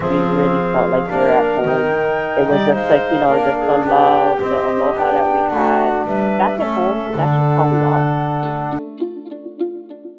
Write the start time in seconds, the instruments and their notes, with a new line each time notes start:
0.00 double bass F3, trombone C4, clarinet G#4, flute F5
1.09 double bass A#3, trombone D4, clarinet A#4
1.64 double bass D#3, trombone D#4, flute G5
2.48 double bass G3, clarinet D5
2.72 double bass G#3, clarinet C5, flute F5
3.28 double bass A#3, trombone D4, clarinet A#4
3.58 clarinet G#4
3.84 double bass B3, clarinet G4, flute G5
4.40 trombone C4, double bass C4, flute D#5
4.94 double bass B3, trombone D4, flute G5
5.49 double bass A3, clarinet F#4, flute F#5
6.05 double bass G3, clarinet B4, flute E5
6.57 double bass A3, trombone C#4, clarinet A4
7.14 double bass D3, trombone D4, flute F#5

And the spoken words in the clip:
We really felt like we were at home. It was just like, you know, just the love, the aloha that we had. Back at home, that's just how we are.